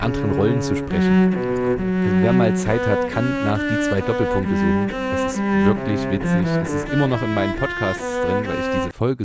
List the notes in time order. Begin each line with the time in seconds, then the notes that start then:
0.01 C#3
0.89 F#3
1.35 B2
1.77 F#3
2.67 B3
3.12 C#4
3.55 D4
3.98 B3
4.44 G3
4.91 C4
5.34 G3
5.75 C3
6.23 F3
6.43 E3
6.66 D3
6.86 D4
7.12 E4
7.57 F4
7.99 B3
8.45 C4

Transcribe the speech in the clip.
anderen Rollen zu sprechen. Ach cool. Also wer mal Zeit hat, kann nach die zwei Doppelpunkte suchen. Es ist wirklich witzig. Es ist immer noch in meinen Podcasts drin, weil ich diese Folge